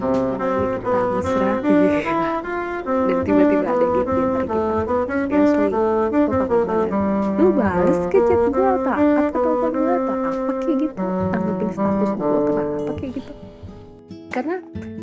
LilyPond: \new Staff \with { instrumentName = "bassoon" } { \time 4/4 \tempo 4 = 148 c4 c'4 b4 c'4 | d'4 e'4 f'4 c'4 | d'4 b4 c'4 a4 | b8 cis'8 d'4 a4 d'8 c'8 |
ais8 a8 g2 f4 | ais4 c'4 d'4 b4 | c'2. fis4~ | fis4 g4 d2 | }